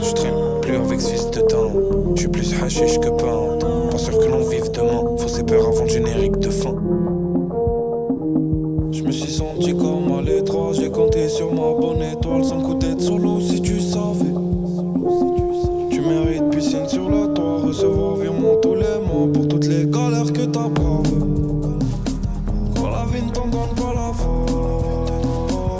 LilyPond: \new Staff \with { instrumentName = "tuba" } { \time 4/4 \tempo 4 = 88 ais4 c'8 ais8 a8 g8 f4 | ais2 a4 ais4 | a4 g4 f4 ais4 | dis2 f4 g4 |
a4 ais4 c'4 f4~ | f2 f'4. e'8 | d'8 cis'8 d'4 g4 a4 | d1 | }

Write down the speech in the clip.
Je traîne plus avec ce fils de teint, je plus hashish que peinte. Pas sûr que l'on vive demain, faut ses peurs avant le générique de fin. Je me suis senti comme à l'étroit, j'ai compté sur ma bonne étoile sans coup d'être solo si tu savais. Tu mérites piscine sur le toit, recevoir virement tous les mois pour toutes les galères que t'as bravées. Quand la vie ne t'en donne pas la force,